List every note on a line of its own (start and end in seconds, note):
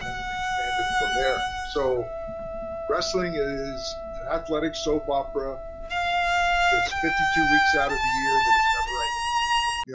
0.00 1.96 F#5
1.96 5.90 E5
5.90 6.88 F5
6.90 7.89 G5
7.89 8.87 A5
8.87 9.84 A#5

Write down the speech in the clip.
then it expanded from there. So, wrestling is an athletic soap opera that's 52 weeks out of the year that is never ending you